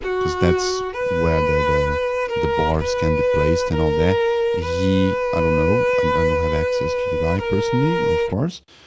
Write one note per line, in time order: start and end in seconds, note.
0.03 0.93 F#4
0.93 2.28 B4
2.28 2.74 A#4
2.79 3.71 B4
3.71 4.62 A#4
4.62 7.38 B4
7.38 8.30 A#4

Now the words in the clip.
because that's where the the the bars can be placed and all that. He, I don't know, I, don't have access to the guy personally, of course,